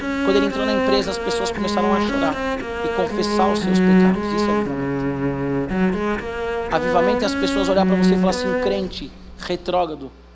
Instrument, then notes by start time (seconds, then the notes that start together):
cello
0.00 C#4
0.51 C4
1.03 A#3
1.57 G#3
2.08 C#4
2.33 C4
2.60 A#3
3.10 G#3
3.62 F#3
4.14 G#3
4.65 C#3
5.69 F#3
5.93 G#3
6.19 A#3
6.72 B3
7.22 C#4
7.77 F#3
8.30 B3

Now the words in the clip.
Quando ele entrou na empresa, as pessoas começaram a chorar e confessar os seus pecados. Isso é avivamento. Avivamento é as pessoas olhar para você e falar assim: crente, retrógrado,